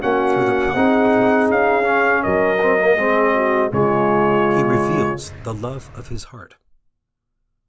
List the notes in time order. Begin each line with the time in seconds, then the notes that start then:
0.00 A#3 C#4 F#4 F#5
0.75 C4 D#4 G#4
1.49 C#4 F5
1.82 C#4
2.23 F#3 A#4 D#5
2.62 C4
2.78 A#3
2.96 G#3 C4 G#4
3.34 F#4
3.71 C#3 G#3 F4 C#5